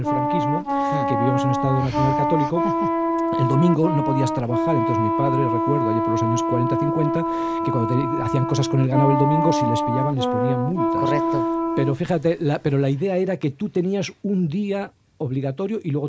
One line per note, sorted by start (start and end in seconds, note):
0.00 0.61 D4
0.61 1.88 C#4
1.89 2.50 D4
2.50 3.77 E4
3.77 4.40 D#4
4.45 8.87 E4
8.87 10.13 D4
10.13 10.72 B3
10.72 11.98 E4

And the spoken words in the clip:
el franquismo, que vivíamos en Estado nacional católico. El domingo no podías trabajar, entonces mi padre, recuerdo, allí por los años 40-50, que cuando te- hacían cosas con el ganado el domingo, si les pillaban les ponían multas. Correcto. Pero fíjate, la, pero la idea era que tú tenías un día obligatorio y luego